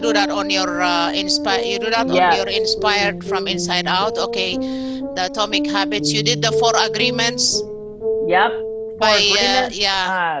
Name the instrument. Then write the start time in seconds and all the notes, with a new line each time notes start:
tuba
0.00 D4
1.49 A#3
1.95 C4
2.27 A#3
2.51 A3
2.77 G3
2.99 F3
3.26 G3
3.48 F3
4.00 A#3
4.51 C4
5.00 C#4
5.50 D4
5.97 D3
6.49 A3
6.98 B3
7.52 G#3
8.00 A3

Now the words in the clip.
do that on your uh, inspire. You do that on Yes. your inspired from inside out. Okay, the Atomic Habits. You did the four agreements yep. For by uh, agreements, yeah.